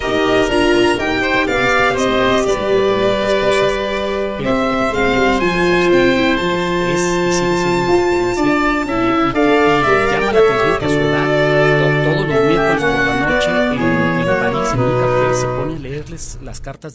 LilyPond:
<<
  \new Staff \with { instrumentName = "violin" } { \time 4/4 \tempo 4 = 122 dis''4 ais''4 g''4 f''4 | dis''4 d''2.~ | d''4 e''4 f''4 gis''4 | g''4 a''2.~ |
a''2. f''4 | e''8 f''16 g''16 e''4 d''2~ | d''4 e''4 fis''4 d''4 | cis''2 b'2 | }
  \new Staff \with { instrumentName = "oboe" } { \time 4/4 ais'2~ ais'8 c''8 d''4 | c''4 b'2.~ | b'4 c''2.~ | c''1~ |
c''4 d''4 e''4 d''4~ | d''4 cis''4 a'2~ | a'4. g'8 fis'2 | gis'4 fis'8 e'8 dis'2 | }
  \new Staff \with { instrumentName = "viola" } { \time 4/4 g'4 f'4 g'2~ | g'1~ | g'2 c'4 f'4~ | f'8 e'8 f'2.~ |
f'2 e'4 a'4 | ais'4 a'8 g'8 fis'2~ | fis'4 cis'2 b4~ | b4 ais4 fis2 | }
  \new Staff \with { instrumentName = "tuba" } { \time 4/4 dis'4 d'4 dis'4 b4 | c'4 g2.~ | g4 c'4 gis8 g8 f4 | c'4 f2. |
f'4 d'4 cis'4 d'4 | g4 a4 d2~ | d4 a4 ais4 b4 | e4 fis4 b,2 | }
>>